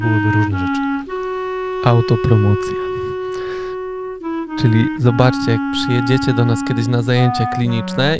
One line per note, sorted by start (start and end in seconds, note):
0.00 0.50 D#4
0.50 1.03 C#4
1.06 4.21 F#4
4.21 4.46 E4
4.46 4.99 D#4
5.02 7.12 C#4
7.12 7.62 B3
7.62 8.15 F#3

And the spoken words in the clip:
byłyby różne rzeczy. Autopromocja. Czyli zobaczcie, jak przyjedziecie do nas kiedyś na zajęcia kliniczne